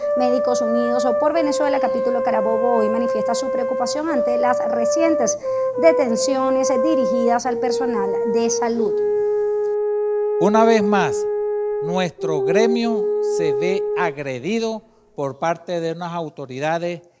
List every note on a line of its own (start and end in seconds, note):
0.00 1.35 D5
1.35 4.04 C5
4.06 5.41 D5
5.41 5.73 C5
5.73 6.06 B4
6.06 7.40 C5
7.44 8.74 A#4
8.74 12.11 G#4
12.18 12.80 G4
12.80 14.15 G#4